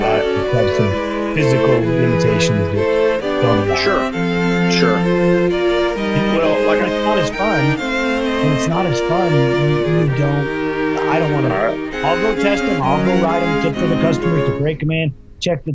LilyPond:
<<
  \new Staff \with { instrumentName = "violin" } { \time 4/4 \tempo 4 = 131 d''2. c''4 | b'2 c''4 d''4 | e''4 f''2 c''4 | d''4 dis''4 c''4 dis''4 |
g''4 f''4 dis''4 d''4~ | d''2 ais'2~ | ais'2 fis''4 f''4 | dis''8 f''16 fis''16 f''4 dis''4 cis''4 | }
  \new Staff \with { instrumentName = "violin" } { \time 4/4 a'4 b'2 a'4 | gis'2 a'4 g'4~ | g'4 a'2. | ais'2 gis'4 c''4 |
ais'4 c''2 ais'4~ | ais'4. gis'8 g'2~ | g'2 gis'2 | ais'4 gis'4 fis'8 f'4. | }
  \new Staff \with { instrumentName = "viola" } { \time 4/4 fis'2 e'2~ | e'2. d'4 | c'2. f'4~ | f'4 dis'2.~ |
dis'8 d'8 c'2 f'4~ | f'2 dis'2~ | dis'2. cis'8 c'8 | cis'2 c'4 gis4 | }
  \new Staff \with { instrumentName = "cello" } { \time 4/4 d'8 cis'8 b8 a8 gis4 a4 | e2 a4 b4 | c'4 f2. | ais4 g4 gis2 |
dis'4 a2 ais4~ | ais4 ais,4 dis2~ | dis2 c'4 cis'4 | fis4 gis4 gis,4 cis4 | }
>>